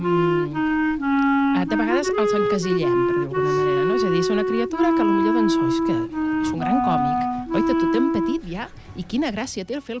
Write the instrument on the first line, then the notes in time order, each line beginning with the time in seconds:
clarinet
0.00 F4
0.51 D#4
0.97 C#4
1.65 D#4
1.88 F4
2.01 F#4
2.12 G#4
2.60 F#4
2.79 F4
3.31 F#4
4.69 E4
6.09 D#4
6.55 B3
7.46 E4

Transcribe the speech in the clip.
Um, de vegades els encasillem, per dir-ho d'alguna manera, no? És a dir, és una criatura que potser doncs, oh, és que és un gran còmic, oi, tu ten petit ja, i quina gràcia té el fer